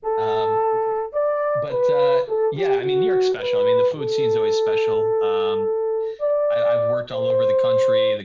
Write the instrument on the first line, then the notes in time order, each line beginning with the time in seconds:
horn
0.03 A4
1.12 D5
1.70 B4
2.27 A4
2.56 G4
2.80 F#4
3.39 B4
3.96 A4
6.19 D5
7.10 C5